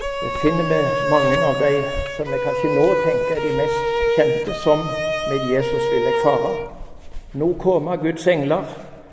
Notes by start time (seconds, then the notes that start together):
0.00 C#5
2.25 B4
3.35 A#4
4.47 D#5
5.58 A#4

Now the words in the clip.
finner vi mange av de som vi kanskje nå tenker er de mest kjente, som 'Med Jesus vil jeg fare', 'Nå kommer Guds engler',